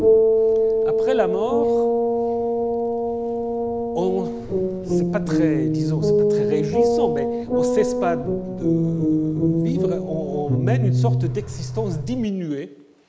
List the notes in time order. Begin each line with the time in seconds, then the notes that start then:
0.00 A3
1.48 A#3
4.50 F#3
4.89 F3
5.26 D#3
6.00 G#3
6.72 A#3
7.50 B3
8.25 F#3
8.61 E3
8.98 D#3
9.39 E3
9.74 F#3
10.48 B2